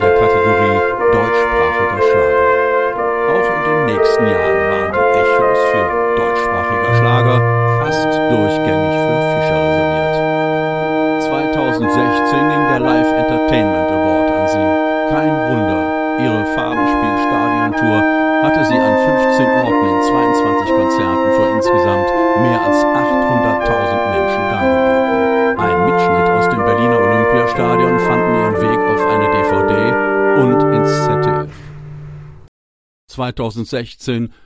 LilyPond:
<<
  \new Staff \with { instrumentName = "trumpet" } { \time 4/4 \tempo 4 = 61 f''4 d''4 c''4 d''4 | dis''4 f''8 dis''8 d''2 | g''1 | gis''4 g''2.~ |
g''4 gis''4 g''4 a''4 | ais''2 a''2 | g''2 f''4 d''4 | c''4 d''8 c''8 ais'4 a'4 | }
  \new Staff \with { instrumentName = "horn" } { \time 4/4 c''4 ais'4 c''4 ais'4~ | ais'4 c''4 ais'2~ | ais'1~ | ais'1~ |
ais'2. c''4 | ais'4 c''2 d''4~ | d''4 c''8 ais'8 a'4 ais'4 | a'2~ a'8 g'4 fis'8 | }
  \new Staff \with { instrumentName = "trombone" } { \time 4/4 f'1 | g'4 f'2. | dis'1 | f'4 dis'2.~ |
dis'4 f'4 dis'2 | f'4 c'4 f'2~ | f'4 e'4 f'2~ | f'8 dis'8 d'2. | }
  \new Staff \with { instrumentName = "tuba" } { \time 4/4 a4 ais4 a4 ais4 | a8 g8 a4 ais4 ais,4 | dis2. dis'4 | d'4 dis'2.~ |
dis'4 d'4 dis'4 c'4 | d'4 e'4 f'8 e'8 d'8 c'8 | ais8 g8 c'4 f4 ais4 | f4 fis4 g4 d4 | }
>>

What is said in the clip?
der Kategorie deutschsprachiger Schlager. Auch in den nächsten Jahren waren die Echos für deutschsprachiger Schlager fast durchgängig für Fischer reserviert. 2016 ging der Live Entertainment Award an sie. Kein Wunder, ihre Farbenspiel-Stadiontour hatte sie an 15 Orten in 22 Konzerten vor insgesamt mehr als 800.000 Menschen dargeboten. Ein Mitschnitt aus dem Berliner Olympiastadion fanden ihren Weg auf eine DVD und ins ZDF. 2016